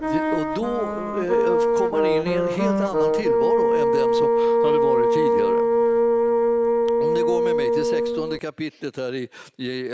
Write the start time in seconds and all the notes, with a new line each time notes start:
0.00 D#4
0.61 G#3
1.27 A#3
1.90 D#3
2.24 F3
2.57 G3
2.91 D#3
3.22 A#3